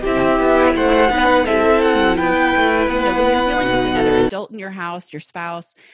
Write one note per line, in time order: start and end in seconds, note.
0.00 0.39 C4
0.00 1.09 E4
0.00 0.71 G4
0.00 0.75 E5
0.39 0.75 B3
0.75 1.10 A3
0.75 1.11 C5
0.75 1.46 F#5
1.09 1.45 B3
1.09 1.45 D#4
1.09 1.45 B4
1.45 2.17 C4
1.45 3.61 E4
1.45 2.16 A4
1.45 1.81 E5
1.81 2.16 F#5
2.16 2.55 B3
2.16 3.94 B4
2.16 2.88 G5
2.55 2.87 A3
2.87 3.58 B3
2.87 4.29 F#5
3.59 4.29 B2
3.59 4.29 D#4
3.94 4.29 A4